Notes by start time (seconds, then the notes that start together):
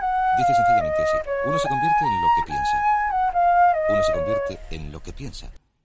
0.00 F#5
0.40 F5
0.80 D#5
1.25 C#5
1.64 G#5
2.03 A#5
2.49 G#5
3.10 F#5
3.33 F5
3.73 D#5
4.13 C#5